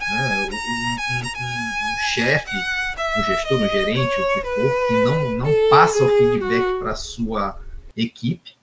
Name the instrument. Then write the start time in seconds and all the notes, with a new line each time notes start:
violin
0.00 G#5
0.51 A#5
0.97 G#5
1.24 A#5
1.34 G#5
2.46 F#5
2.97 E5
3.44 D#5
3.95 C#5
4.43 B4
5.44 A4
5.93 G#4
6.40 F#4